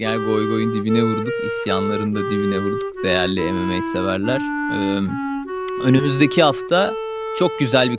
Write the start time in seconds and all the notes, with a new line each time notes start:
0.03 G4
0.86 A4
1.24 A#4
1.66 A4
2.12 G4
2.93 F#4
3.34 E4
4.20 D4
5.03 C#4
5.44 F#4
6.72 A4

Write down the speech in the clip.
yani goy goyun dibine vurduk. İsyanların da dibine vurduk değerli MMA severler. E, önümüzdeki hafta çok güzel bir